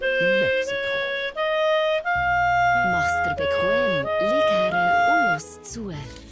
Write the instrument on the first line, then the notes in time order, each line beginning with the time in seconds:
clarinet
0.01 C5
0.66 C#5
1.35 D#5
2.03 F5
3.37 C#5
4.04 D#5
4.70 F5